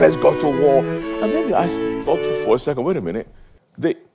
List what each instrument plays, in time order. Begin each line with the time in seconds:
0.00 cello B2, viola D#4, violin F#4 B4
0.50 cello E3, viola E4, violin G#4
1.00 cello A3, violin A4 C#5
1.54 cello A2, viola C#4, violin E4 A4
2.04 cello D3, viola F#4, violin A4 D5